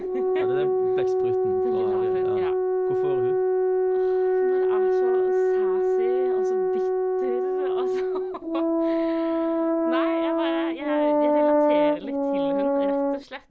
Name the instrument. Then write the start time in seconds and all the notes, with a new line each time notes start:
horn
0.00 F#4
8.42 E4
10.79 D4
12.01 C#4